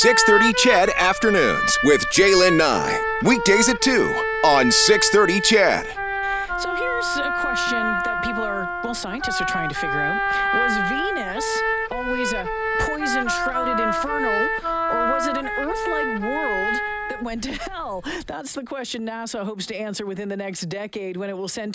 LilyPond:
\new Staff \with { instrumentName = "oboe" } { \time 4/4 \tempo 4 = 111 a'4 b'8 cis''8 d''2 | cis''4 a'4 ais'4 a'4~ | a'2. g'4 | f'1~ |
f'4 fis'4 g'2~ | g'4 a'4 b'4 a'4 | g'8 f'8 e'4 a'4 e'4~ | e'8 gis'8 a'4 gis'2 | }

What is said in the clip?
630 CHED Afternoons with Jaylen Nye. Weekdays at 2 on 630 CHED. So here's a question that people are, well, scientists are trying to figure out. Was Venus always a poison shrouded inferno, or was it an Earth like world that went to hell? That's the question NASA hopes to answer within the next decade when it will send